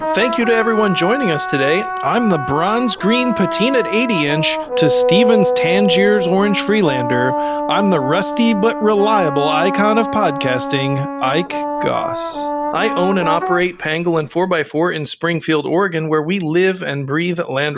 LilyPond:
\new Staff \with { instrumentName = "trombone" } { \time 4/4 \tempo 4 = 141 dis'8 e'8 fis'2.~ | fis'2. e'4~ | e'2 dis'4 b4~ | b2. cis'4 |
d'1~ | d'4 cis'2.~ | cis'2. d'4 | e'4 d'4 cis'4 d'8 fis'8 | }